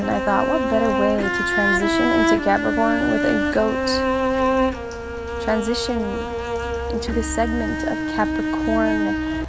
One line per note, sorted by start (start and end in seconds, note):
0.00 1.18 C4
1.21 1.80 F4
1.80 2.37 E4
2.37 3.55 D4
3.55 4.72 C4
4.72 7.07 A#3
7.10 9.44 D#4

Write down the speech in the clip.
And I thought, what better way to transition into Capricorn with a goat? Transition into this segment of Capricorn.